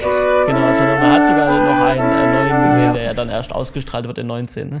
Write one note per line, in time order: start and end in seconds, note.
0.00 0.49 B3
0.00 0.48 F#4
0.00 0.46 B4
0.00 0.49 D5
0.46 0.98 C#4
0.46 0.97 E4
0.46 1.44 A4
0.46 0.97 E5
0.97 1.96 D4
0.97 1.45 D4
0.97 1.45 F#5
1.45 1.94 B3
1.45 1.97 B4
1.45 1.94 G5
1.95 2.47 C#4
1.95 2.45 E4
1.95 2.95 A4
1.95 2.44 E5
2.45 2.94 D4
2.45 2.98 D4
2.45 2.96 F#5